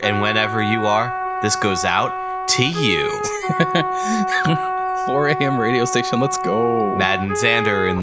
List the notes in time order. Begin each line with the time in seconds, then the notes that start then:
0.02 F#4
2.74 G#4
3.42 F#4
7.28 G#4